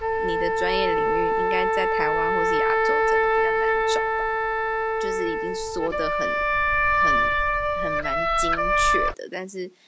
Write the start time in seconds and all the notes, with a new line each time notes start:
0.00 A4
5.91 D5
8.03 E5
8.56 D5